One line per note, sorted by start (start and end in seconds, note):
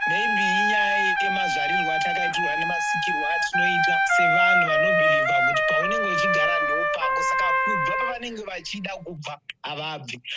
0.00 1.16 G#5
1.16 2.32 G5
2.32 3.49 G#5
3.52 4.09 G5
4.09 4.67 F5
4.67 5.25 D#5
5.25 5.53 F5
5.53 5.82 D#5
5.82 6.98 D5
7.00 8.17 C5